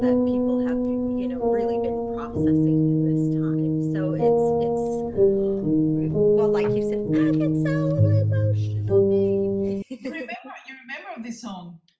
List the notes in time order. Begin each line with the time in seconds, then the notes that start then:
0.00 B3
1.40 A#3
2.35 D#3
4.18 A#3
5.16 G3
5.62 D#3
6.13 G#3
7.05 D#3
7.97 G#2
8.88 G3